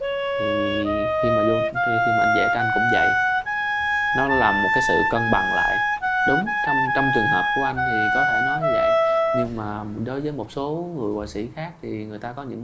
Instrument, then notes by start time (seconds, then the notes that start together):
clarinet
0.00 C#5
0.84 D#5
1.73 F5
2.57 F#5
3.44 G#5
4.27 A5
5.13 G#5
6.00 F#5
6.45 G#5
6.65 A5
6.86 G#5
7.75 F#5
8.60 E5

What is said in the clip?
Thì khi mà vô, khi mà anh vẽ tranh cũng vậy. Nó làm một cái sự cân bằng lại đúng trong trong trường hợp của anh thì có thể nói như vậy. Nhưng mà đối với một số người họa sĩ khác thì người ta có những